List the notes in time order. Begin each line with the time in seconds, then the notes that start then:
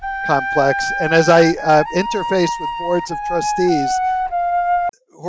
0.00 G5
1.56 G#5
1.85 A#5
3.09 G#5
3.67 F#5
4.30 F5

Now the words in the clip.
complex. And as I uh, interface with boards of trustees who